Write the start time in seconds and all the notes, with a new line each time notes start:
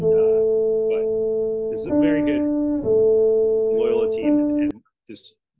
0.00 A3
1.89 D4
2.83 A3
4.22 D4